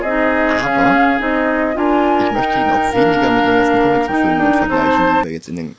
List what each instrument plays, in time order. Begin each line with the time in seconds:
0.00 bassoon C4, oboe G#4, flute D#5
0.06 clarinet D#4
0.60 clarinet C#4, bassoon C#4, flute F5
1.18 bassoon C4, clarinet D#4, flute D#5
1.73 bassoon D4, clarinet F4, oboe A#4, flute G#5
2.33 clarinet D#4, bassoon D#4, flute G5
2.92 bassoon A#3, clarinet D4, flute F5
4.07 clarinet D#4, bassoon D#4, flute G5
4.37 bassoon D4
4.68 bassoon C4, oboe C5, flute A5